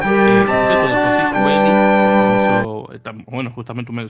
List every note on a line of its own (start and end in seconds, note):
0.00 0.46 G3
0.00 0.92 G4
0.00 0.44 G5
0.06 0.47 A#4
0.46 0.90 C4
0.46 0.88 D#5
0.46 1.33 A5
0.88 1.34 D4
0.88 1.32 F#4
0.88 1.32 D5
1.32 2.65 G3
1.32 2.64 D4
1.32 2.65 B4
1.32 2.64 G5